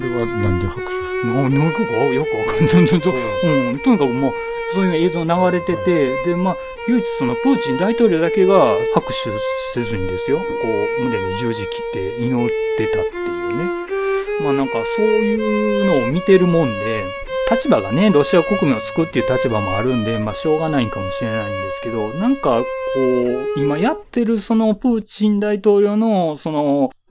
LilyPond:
\new Staff \with { instrumentName = "violin" } { \time 4/4 \tempo 4 = 80 f'4 fis'4 ais'4 a'4 | c''4 ais'2 c''4~ | c''4 ais'2 a'4 | c''4 ais'2.~ |
ais'8 a'4 f'4 g'8 gis'8 ais'8~ | ais'8 c''4 cis''4. c''8 cis''8~ | cis''4. c''8 cis''8 dis''8 cis''4~ | cis''2 c''4 gis'4 | }